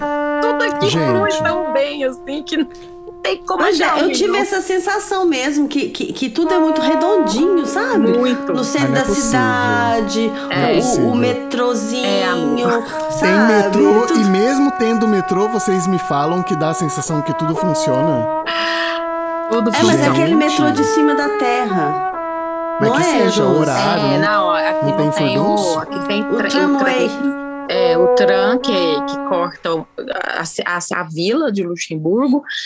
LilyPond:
\new Staff \with { instrumentName = "trombone" } { \time 4/4 \tempo 4 = 65 d'4 dis'4 f'2~ | f'2. dis'4 | cis'1~ | cis'2 dis'4 fis'4~ |
fis'2~ fis'8 e'8 dis'4 | e'2 fis'8 a'8 gis'8 fis'8 | e'2 dis'2 | cis'2 b4 cis'4 | }